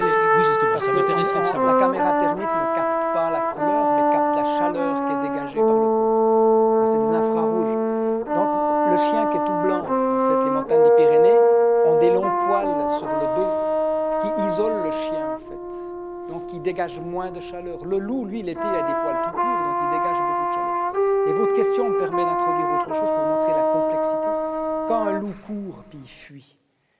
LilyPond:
\new Staff \with { instrumentName = "trombone" } { \time 4/4 \tempo 4 = 76 a'4 g'4 c'8 d'8 e'4~ | e'8 d'4. cis'4 a4~ | a2~ a8 d'4.~ | d'8 c'4 ais2 f'8 |
d'8 dis'2. f'8~ | f'2.~ f'8 e'8~ | e'8 f'2 g'4. | f'4 dis'2. | }